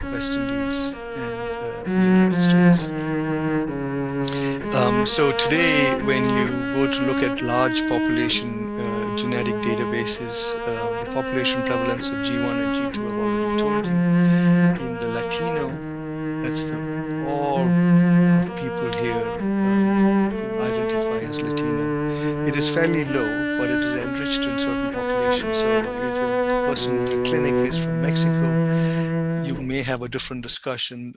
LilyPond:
\new Staff \with { instrumentName = "cello" } { \time 4/4 \tempo 4 = 65 cis'4 ais4 fis8 f8 dis4 | cis4 gis8 ais8 c'8 gis8 cis'4 | dis'4 gis2 ais4 | c'4 cis'4 gis4 f4 |
ais4 dis2 f4 | ais4 g4 a4 d4~ | d4 d'4 cis'4 b8 a8 | b4 b,4 e2 | }